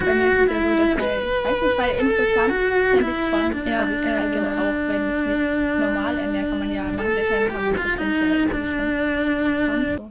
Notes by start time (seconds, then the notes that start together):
0.00 F#4
0.47 E4
1.00 B4
1.99 A4
2.49 F#4
3.01 E4
3.52 D4
6.98 A4
7.49 G4
7.77 F4
7.97 D#4
8.52 D4